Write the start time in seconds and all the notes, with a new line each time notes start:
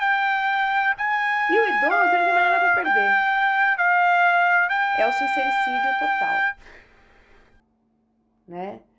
0.00 G5
0.97 G#5
1.90 F5
2.84 G5
3.77 F5
4.69 G5